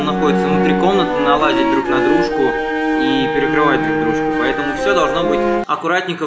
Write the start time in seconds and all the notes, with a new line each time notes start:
0.00 F#3 C#4 A#4
0.07 F#5
0.91 B3 D4 B4
1.16 G#5
1.37 C#4 E4 C#5 A#5
1.83 D4 F4 B4 G#5
2.05 A#4
2.28 D#4 G5
3.19 D#3
4.31 D#4
4.55 D4
4.75 C4 C5
5.00 A#3
5.18 G#3 F4 F5